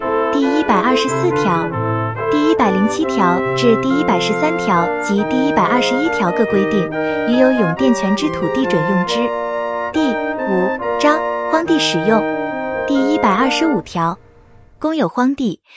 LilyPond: <<
  \new Staff \with { instrumentName = "trumpet" } { \time 4/4 \tempo 4 = 139 a'4 b'4 c''4 b'4 | a'4 c''4 d''4 e''4~ | e''4 f''2. | g''4 f''4. dis''4. |
g''4 gis''4 ais''4 c'''8 ais''8 | a''4 ais''2 g''4 | a''4 ais''2 g''4~ | g''2 f''2 | }
  \new Staff \with { instrumentName = "horn" } { \time 4/4 e'4 f'8 e'4 a'4 gis'8 | e'4 a'4. g'4.~ | g'4 a'2 ais'4~ | ais'4 c''4 ais'2 |
dis''2 cis''4 c''4~ | c''4 d''2 ais'4 | c''4 d''2 ais'4~ | ais'4 c''2 ais'8 gis'8 | }
  \new Staff \with { instrumentName = "trombone" } { \time 4/4 c'4 d'4 c'8 e'8 f'8 e'16 d'16 | c'4 e'4 d'4 c'4~ | c'2. d'4 | dis'2 d'4 g'4 |
ais'4 dis'8 f'8 g'2 | f'2. dis'4~ | dis'4 f'2 dis'4~ | dis'2. d'4 | }
  \new Staff \with { instrumentName = "tuba" } { \time 4/4 a4. gis8 a8 c8 d8 e8 | a,4 a4 b4 c'4 | c4 f2 ais4 | dis4 gis4 ais4 dis4 |
dis'8 d'8 c'4 g4 e8 gis8 | f4 ais2 dis'8 d'8 | c'4 ais2 dis4 | dis'8 d'8 c'8 ais8 gis4 ais4 | }
>>